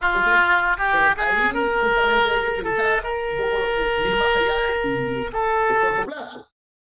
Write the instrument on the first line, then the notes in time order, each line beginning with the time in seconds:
oboe
0.01 F4
0.77 G4
1.16 G#4
1.54 A#4
2.63 A4
3.03 A#4
5.33 A4